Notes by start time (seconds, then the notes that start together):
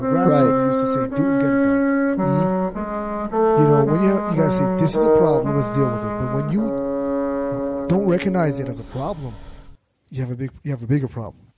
0.00 C4
1.09 C#4
2.16 F#3
2.74 G#3
3.31 A3
3.85 G#3
4.35 F#3
4.92 D#3
5.43 G#3
6.56 C#3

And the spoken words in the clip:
Our grandfather Right. used to say, "Do it and get it done." Mhm. You know, when you you got to say, "This is a problem, let's deal with it." But when you don't recognize it as a problem, you have a big you have a bigger problem.